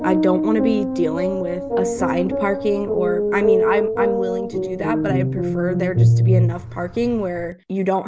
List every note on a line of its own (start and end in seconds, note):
0.00 0.57 D#4
0.57 1.13 C4
1.13 1.70 C#4
1.70 1.98 A#3
1.99 2.27 C4
2.29 2.86 C#4
2.87 3.42 G#3
3.42 3.95 A3
3.95 4.52 A#3
4.53 4.80 F#3
4.80 5.08 D#3
5.08 5.36 C3
5.36 5.93 F3
5.95 6.51 A#2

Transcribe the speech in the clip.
I don't want to be dealing with assigned parking or I mean, I'm I'm willing to do that, but I prefer there just to be enough parking where you don't